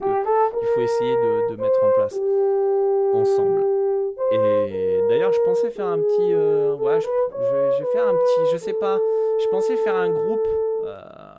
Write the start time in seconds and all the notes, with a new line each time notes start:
0.00 G4
0.25 A4
0.53 A#4
1.58 C5
2.11 G4
4.16 C5
4.70 A#4
5.76 G#4
6.77 A4
7.03 B4
7.31 C#5
7.81 B4
8.61 A4